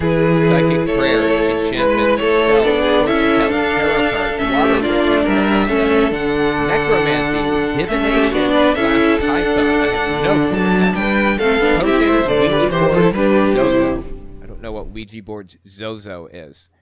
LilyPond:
<<
  \new Staff \with { instrumentName = "violin" } { \time 4/4 \tempo 4 = 137 b'2 cis''2 | b'4 cis''4 d''4 e''4 | f''2 e''4 d''4 | e''2 fis''2~ |
fis''2 e''4 d''4 | e''4 fis''2. | a''4 g''4 f''4 e''4 | d''4 c''8 a'8 b'4 c''4 | }
  \new Staff \with { instrumentName = "violin" } { \time 4/4 gis'2 a'2 | b'4 a'4. gis'8 a'4~ | a'2~ a'8 g'8 f'4 | ais'4 a'2.~ |
a'2~ a'8 g'8 fis'8 b'8 | a'1~ | a'4 b'4 a'4 g'8 c''8~ | c''8 b'8 c''4 g'2 | }
  \new Staff \with { instrumentName = "viola" } { \time 4/4 e'1~ | e'2 d'4 e'4 | d'2 cis'4 d'4~ | d'4 cis'4 d'2~ |
d'2 cis'4 d'4 | e'4 d'2.~ | d'2 c'8 d'8 e'4 | a'8 g'16 f'16 g'8 f'16 e'16 d'4 e'4 | }
  \new Staff \with { instrumentName = "cello" } { \time 4/4 e2 a2 | gis4 a4 b4 cis'4 | d'2 a4 ais8 a8 | g4 a4 d2~ |
d2 a4 b4 | cis'4 d'2 d4 | fis4 g4 a8 b8 c'8 a8 | d4 e8 f8 g4 c4 | }
>>